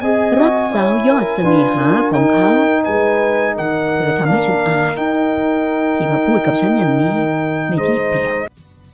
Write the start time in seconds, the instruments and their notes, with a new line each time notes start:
0.00 tuba C4, trombone G#4, horn D#5, trumpet G#5
0.38 trombone F#4
0.70 tuba C#4, trombone E4, horn C#5
1.09 horn A#4
1.39 tuba D4, trombone F4, horn B4
1.76 horn A#4
2.12 tuba D#4, trombone D#4, trumpet G5
2.83 tuba G#3, horn B4, trumpet G#5
3.55 tuba D#3, horn A#4, trumpet F#5
4.25 tuba A#3, trombone D4, trumpet F5
4.95 trombone D#4, tuba D#4, trumpet G5
7.07 tuba D#3
7.76 tuba G#3, horn C5, trumpet D#5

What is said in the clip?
รักสาวยอดเสน่หาของเขาเธอทำให้ฉันอายที่มาพูดกับฉันอย่างนี้ในที่เปลี่ยว